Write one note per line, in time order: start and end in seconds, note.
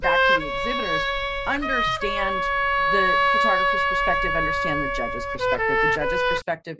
0.02 0.39 C5
0.39 1.59 C#5
1.61 1.99 D#5
1.99 5.39 C#5
5.39 5.57 B4
5.57 5.97 A4
6.00 6.40 B4